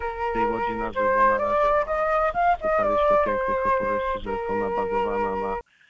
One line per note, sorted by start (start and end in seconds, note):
0.00 0.92 A#4
0.94 1.38 C5
1.38 1.85 D5
1.85 2.32 D#5
2.33 2.57 F5
2.61 2.83 D#5
2.83 3.25 D5
3.25 4.19 C5
4.25 5.61 A#4